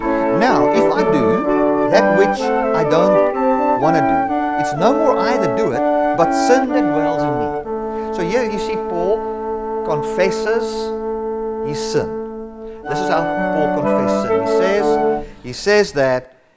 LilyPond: <<
  \new Staff \with { instrumentName = "flute" } { \time 4/4 \tempo 4 = 126 a'2 d''2 | g''4 fis''8 e''8 d''4 a''4 | g''4 fis''4 e''2 | fis''4 g''4 fis''2 |
e''1~ | e''1~ | e''2. fis''4~ | fis''4 e''2 fis''4 | }
  \new Staff \with { instrumentName = "saxophone" } { \time 4/4 e'4 fis'8 g'8 a'4 fis'4 | b'4 a'4. g'4. | a'1~ | a'1~ |
a'1~ | a'1~ | a'1~ | a'4 b'4 a'2 | }
  \new Staff \with { instrumentName = "horn" } { \time 4/4 cis'4 d'4 a4 d'4~ | d'4 c'4 d'4 c'8 d'8 | e'4 d'4 cis'2 | d'4 e'4 d'2 |
cis'1~ | cis'1~ | cis'2. d'4~ | d'2 cis'4 a4 | }
  \new Staff \with { instrumentName = "bassoon" } { \time 4/4 a4 d8 e8 fis4 d4 | g4 a4 b4 c'4 | cis'4 d'4 a2 | d'4 cis'4 d'4 d4 |
a1~ | a1~ | a2. d8 e8 | fis4 g4 a4 d4 | }
>>